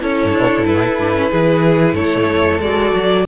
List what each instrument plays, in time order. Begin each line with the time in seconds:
0.00 cello C#4, viola E4, violin A4 C#5
0.30 cello D4
0.65 cello E4, violin B4
0.99 viola D4
1.14 viola C#4
1.29 cello E3, viola E4, violin G#4
1.94 cello A3, violin A4 C#5
2.59 cello G#3, viola F#4, violin D5
2.94 cello F#3